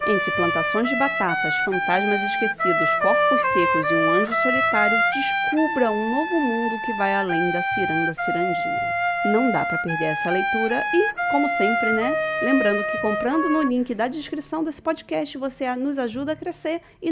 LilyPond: \new Staff \with { instrumentName = "trumpet" } { \time 4/4 \tempo 4 = 140 d''2 e''4 fis''4 | g''2 e''4 d''4 | c''4 d''4 e''4 f''4 | g''4 a''2.~ |
a''4 g''2 f''4~ | f''2. gis''4 | g''4 gis''4 f''2 | dis''2. cis''4 | }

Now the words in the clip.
Entre plantações de batatas, fantasmas esquecidos, corpos secos e um anjo solitário, descubra um novo mundo que vai além da ciranda cirandinha. Não dá para perder essa leitura e, como sempre, né? Lembrando que comprando no link da descrição desse podcast você nos ajuda a crescer e